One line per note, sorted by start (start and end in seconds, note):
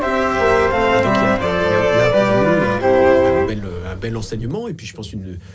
0.00 0.38 C4
0.00 0.71 G4
0.00 2.09 C5
0.00 0.70 E5
0.38 0.70 A#3
0.70 1.03 A3
0.70 1.41 C4
0.70 1.04 F5
1.03 1.38 G3
1.03 1.39 E5
1.40 2.11 F3
1.40 2.12 A4
1.40 2.80 D5
2.10 2.79 G3
2.10 2.44 G4
2.10 2.80 B4
2.44 2.79 F4
2.79 3.49 C3
2.79 3.51 E4
2.79 3.50 G4
2.79 3.50 C5